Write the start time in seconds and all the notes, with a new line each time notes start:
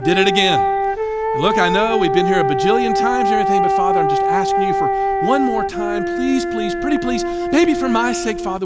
0.00 G4
0.96 A4
1.89 G4
5.71 F4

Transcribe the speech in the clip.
did it again. And look, I know we've been here a bajillion times and everything, but Father, I'm just asking you for one more time. Please, please, pretty please, maybe for my sake, Father,